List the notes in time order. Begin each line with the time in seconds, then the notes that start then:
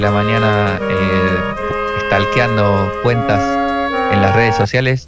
0.00 G#3 G#4 C5 D#5
0.76 G3 A#4 C#5
1.55 G#3 G#4 C5
3.11 C#4 C#5 F5
3.89 C4 A#4 G5
4.29 A#3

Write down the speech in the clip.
la mañana eh, stalkeando cuentas en las redes sociales